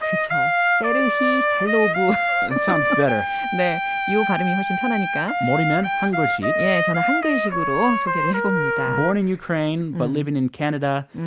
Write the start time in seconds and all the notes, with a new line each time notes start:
0.00 D#5
0.29 F5
0.83 D5
1.66 D#5
1.93 F5
2.50 D5
3.07 G5
5.28 F5
5.83 G5
6.12 F5
6.42 D#5
6.94 F5
7.21 D#5
7.50 C#5
8.06 C5
8.33 A#4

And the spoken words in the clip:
그쵸. 세르히 살로브. Sounds better. 네, 이 발음이 훨씬 편하니까 머리면 한글식. 예, 저는 한글식으로 소개 를 해봅니다. Born in Ukraine, but living in Canada,